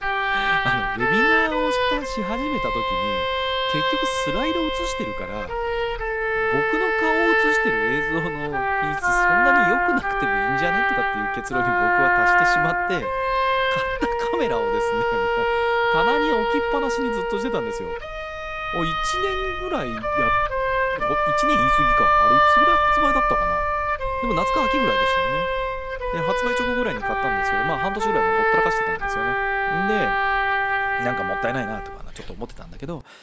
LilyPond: \new Staff \with { instrumentName = "oboe" } { \time 4/4 \tempo 4 = 60 g'4 a'8 b'8 c''2~ | c''4. ais'8 a'2~ | a'8 g'8 f'4 g'4. f'8~ | f'4 c''4 ais'2~ |
ais'2 dis''2 | d''8 c''8 d''2. | c''2 b'4 g'4 | a'4 g'2. | }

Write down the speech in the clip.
あのウェビナーをしたし始めた時に結局スライド映してるから僕の顔を映してる映像の品質そんなに良くなくてもいいんじゃね？とかっていう結論に僕は達してしまって買ったカメラをですねもう棚に置きっぱなしにずっとしてたんですよ。1年ぐらいや 1年言い過ぎかあれいつぐらい発売だったかな？でも夏か秋ぐらいでしたよね。で発売直後ぐらいに買ったんですけどまあ半年ぐらいもほったらかしてたんですよね。でなんかもったいないなとかなちょっと思ってたんだけど、